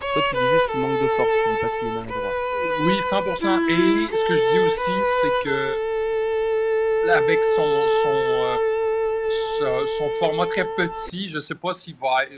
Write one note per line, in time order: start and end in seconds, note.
0.01 0.33 C#5
0.33 0.67 B4
0.67 2.03 A4
2.08 3.40 B4
3.40 4.08 E4
4.11 4.77 A4
4.77 5.45 B4
5.45 11.07 A4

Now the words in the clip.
Toi, tu dis juste qu'il manque de force, tu dis pas qu'il est maladroit. Oui, 100%. Et ce que je dis aussi, c'est que là, avec son, son, euh, son format très petit, je ne sais pas s'il va,